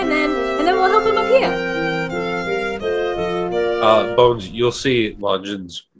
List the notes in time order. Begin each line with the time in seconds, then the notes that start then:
0.00 C4 G4 E5
0.34 A#3
0.69 A3 A4 F5
1.05 G3
1.40 F3 A#4 G5
1.73 E3
2.09 F3 A4 F5
2.44 G3 A#4
2.79 A3 F4 C5 D#5
3.15 F3 A4
3.50 A#3 A#4 D5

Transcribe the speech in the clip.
and then and then we'll help him up here. uh, Bones, you'll see Longin's